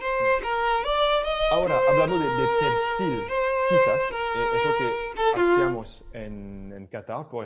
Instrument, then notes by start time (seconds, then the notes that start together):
violin
0.00 C5
0.43 A#4
0.84 D5
1.23 D#5
1.67 C5
2.07 A#4
3.28 C5
4.10 A#4
5.16 A4
5.36 F4